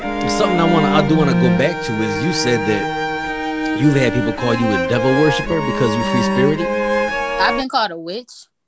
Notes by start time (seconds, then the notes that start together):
0.00 G#3 D4 A#4 F5
0.57 G3
1.07 F3 D#4 G5
1.62 D#3
3.26 D#4
3.81 D4
4.37 C4 C5 G#5
4.60 G5
4.88 A#3 G#5
5.45 G#3 C#5 A#5
6.02 G3
6.54 G#3 C5 G#5
7.09 A#3 C#5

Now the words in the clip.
Something I want to I do want to go back to is you said that you've had people call you a devil worshiper because you free spirited. I've been called a witch.